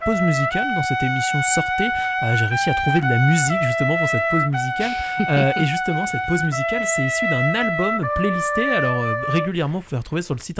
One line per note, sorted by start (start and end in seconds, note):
0.00 0.50 E5
0.50 2.50 F#5
2.50 3.00 G5
3.02 3.50 F#5
3.50 4.50 E5
4.53 6.51 F#5
6.51 8.01 E5
8.02 9.52 D5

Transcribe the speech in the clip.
pause musicale dans cette émission Sortez. Euh, J'ai réussi à trouver de la musique justement pour cette pause musicale. Euh, et justement, cette pause musicale, c'est issu d'un album playlisté. Alors, régulièrement, vous pouvez retrouver sur le site